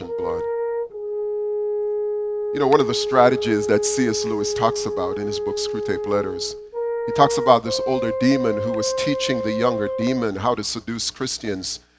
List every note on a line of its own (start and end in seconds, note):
0.00 0.90 A#4
0.90 6.72 G#4
6.72 7.62 A#4
7.64 10.33 C5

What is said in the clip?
and blood. You know, one of the strategies that C.S. Lewis talks about in his book, Screwtape Letters, he talks about this older demon who was teaching the younger demon how to seduce Christians